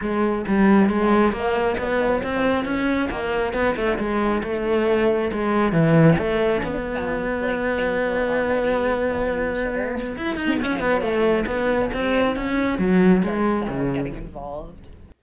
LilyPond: \new Staff \with { instrumentName = "cello" } { \time 4/4 \tempo 4 = 136 gis4 g4 gis4 ais4 | b4 c'4 cis'4 ais4 | b8 a8 gis4 a2 | gis4 e4 a4 b4~ |
b1~ | b2. e'8 dis'8 | cis'8 b8 a4 b4 c'4 | cis'4 fis4 gis4 cis4 | }